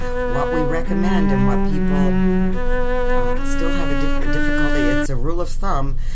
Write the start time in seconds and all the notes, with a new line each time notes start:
0.00 B3
0.86 G3
1.70 F#3
2.53 B3
3.37 C#4
4.24 D4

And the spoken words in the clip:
What we recommend and what people uh, still have a dif- difficulty, it's a rule of thumb